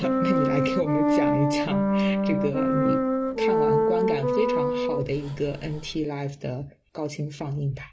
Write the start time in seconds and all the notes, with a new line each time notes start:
0.00 C4
0.83 D4
1.67 G3
2.50 C4
3.35 A3
4.19 B3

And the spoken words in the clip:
那你来给我们讲一讲这个你。看完观感非常好的一个 NT Live 的高清放映吧。